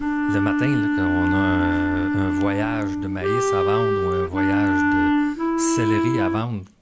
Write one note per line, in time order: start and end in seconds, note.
0.00 3.21 D4
3.21 4.28 G4
4.32 5.35 D4
5.35 6.41 E4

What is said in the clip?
le matin, là, quand on a un, un voyage de maïs à vendre ou un voyage de céleri à vendre,